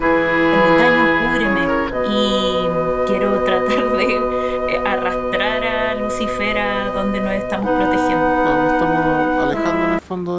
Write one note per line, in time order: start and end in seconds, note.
0.00 1.42 E3
0.00 1.89 E4
0.00 1.67 G#4
0.00 1.42 B4
1.42 1.90 C#3
1.42 1.90 C#5
1.67 1.90 A#4
1.89 7.62 B2
1.89 7.60 F#4
1.89 9.99 B4
1.89 7.62 D#5
7.62 9.52 B3
7.62 9.53 D#4
7.62 9.52 F#5
9.52 9.99 G#3
9.52 9.99 E4
9.52 9.99 E5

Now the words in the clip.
Ermitaño, cúbreme. Y quiero tratar de eh, arrastrar a Lucifer a donde nos estamos protegiendo. No, nos estamos alejando en el fondo